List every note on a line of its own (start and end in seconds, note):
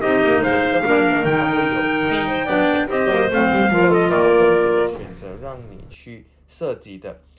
0.00 0.23 C4
0.00 0.83 D#4
0.00 0.41 G4
0.00 0.42 D#5
0.24 0.42 A#3
0.41 0.83 G#3
0.41 0.82 C5
0.41 1.25 F5
0.83 1.24 A#3
0.83 1.24 D4
0.83 2.27 A#4
1.24 2.07 D#3
1.24 2.47 D#4
1.24 2.89 G5
2.07 2.46 D#4
2.27 2.45 C5
2.45 2.87 B3
2.45 2.88 D4
2.45 2.86 D5
2.88 3.09 C4
2.88 3.29 G4
2.88 3.71 C5
2.88 3.31 D#5
3.09 3.30 A#3
3.29 3.51 A3
3.29 3.70 C4
3.29 3.93 F5
3.52 3.70 G3
3.70 4.11 F3
3.70 4.93 F4
3.70 3.89 A#4
3.89 4.09 A4
3.89 4.10 D#5
4.09 4.94 A#3
4.09 4.91 A#4
4.09 4.92 D5